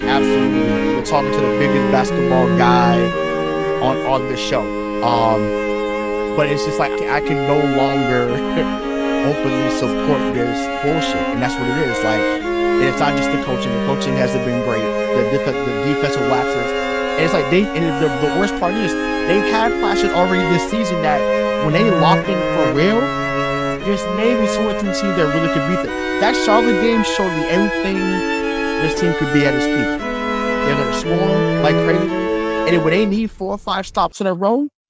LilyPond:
<<
  \new Staff \with { instrumentName = "violin" } { \time 4/4 \tempo 4 = 58 gis'8 ais'8 c''4 cis''2 | c''2. f''4 | dis''2 f''4 fis''4 | f''4 dis''2 f''4~ |
f''4 fis''4 gis''4 f''4 | dis''4 cis''8 dis''8 e''4 dis''4 | e''4 fis''4 gis''4 a''8 gis''8 | fis''4 e''4 d''4 cis''4 | }
  \new Staff \with { instrumentName = "violin" } { \time 4/4 dis'4 gis'2 g'4 | gis'1~ | gis'2. ais'8 c''8 | cis''2 c''4 cis''4~ |
cis''2 gis'4. ais'8 | c''4 cis''8 c''8 cis''4 c''4 | cis''4 b'2 a'4~ | a'4 b'4 a'8 gis'8 a'4 | }
  \new Staff \with { instrumentName = "viola" } { \time 4/4 c'8 cis'8 dis'4 f'4 ais8 dis'8~ | dis'2. cis'4 | c'8 cis'8 dis'8 c'8 cis'4. dis'8 | f'8 cis'8 ais'4 gis'2~ |
gis'4 cis'4 dis'4 f'8 fis'8 | gis'1~ | gis'4 fis'4 e'2 | d'4 b4 e'2 | }
  \new Staff \with { instrumentName = "cello" } { \time 4/4 gis,4 gis8 g8 f4 dis4 | gis2. cis'4 | gis8 ais8 c'8 gis8 cis'8 c'8 ais4 | gis4 g4 gis4 cis'4 |
c'4 ais4 c'4 cis'4 | gis4 e8 dis8 cis4 gis4 | cis'4 dis'4 e'4 cis'4 | d'4 gis4 e4 a4 | }
>>